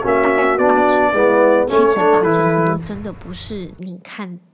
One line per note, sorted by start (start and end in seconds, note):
0.00 0.57 A#3
0.00 0.58 C#4
0.00 1.10 F#4
0.06 0.58 E5
0.57 1.12 B3
0.57 1.13 D4
0.57 1.68 D5
1.11 1.67 G#3
1.11 1.68 B3
1.11 1.66 E4
1.67 2.22 A3
1.67 1.95 C#4
1.67 2.78 A4
1.67 2.23 C#5
1.96 2.24 D4
2.22 2.77 E3
2.22 2.79 E4
2.22 2.78 B4